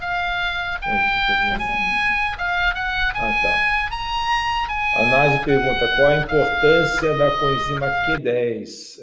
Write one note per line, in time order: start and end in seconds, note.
0.00 0.78 F5
0.81 1.58 G5
1.58 2.36 G#5
2.38 2.74 F5
2.74 3.13 F#5
3.14 3.91 G#5
3.91 4.68 A#5
4.68 5.46 G#5
5.48 6.26 F#5
6.28 7.02 F5
7.02 7.80 D#5
7.81 8.18 F5